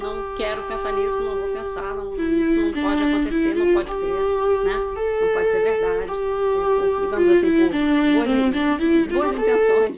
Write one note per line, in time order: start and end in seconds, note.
0.00 2.18 G4
2.18 2.73 E4
2.74 3.30 D4
3.31 3.55 E4
3.55 3.82 F4
3.87 4.96 G4
4.96 6.06 A4
6.08 7.16 G4
7.16 7.43 F4
7.43 7.71 E4
7.72 8.24 D4
8.24 8.52 C4
8.53 8.79 D4
8.79 9.07 E4
9.10 9.22 F4
9.22 9.35 G4
9.37 9.87 A4